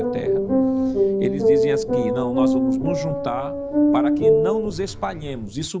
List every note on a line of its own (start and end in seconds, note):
0.00 0.23 B3
0.24 0.47 G3
0.48 0.94 C4
0.94 1.39 G3
1.39 1.86 A3
1.88 2.33 B3
2.33 2.79 C4
2.83 3.71 C#4
3.71 4.18 D4
4.21 4.67 A3